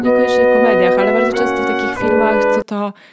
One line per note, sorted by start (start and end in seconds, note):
0.00 1.32 B3
0.00 1.33 B3
0.00 1.96 F#4
0.00 0.98 D#5
0.98 1.31 E5
1.33 1.98 A#3
1.33 1.99 C#4
1.33 1.96 F#5
1.96 2.62 G#3
1.96 2.62 D4
1.96 2.61 B4
1.96 2.62 B4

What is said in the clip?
niekoniecznie komediach, ale bardzo często w takich filmach, co to